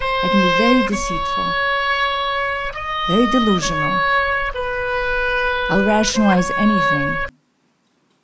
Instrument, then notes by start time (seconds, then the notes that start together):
oboe
0.00 C5
0.91 C#5
2.74 D#5
3.61 C#5
4.54 B4
6.14 C5
6.36 C#5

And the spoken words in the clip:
I can be very deceitful, very delusional. I'll rationalize anything